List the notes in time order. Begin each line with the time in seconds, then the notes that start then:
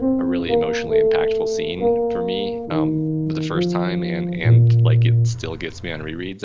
0.00 C4
0.49 A#3
0.88 A3
1.80 A#3
2.68 D#3
3.53 F3
4.44 A#2